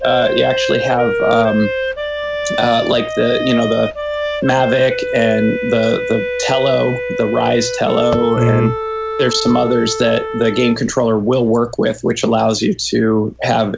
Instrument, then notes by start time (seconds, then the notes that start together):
clarinet
0.00 C5
0.97 A#4
1.44 C5
1.95 D5
2.94 D#5
3.94 D5
4.42 C5
4.89 B4
7.84 A4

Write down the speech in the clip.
Uh, you actually have um, uh, like the you know the Mavic and the the Tello, the Ryze Tello, Mhm. and there's some others that the game controller will work with, which allows you to have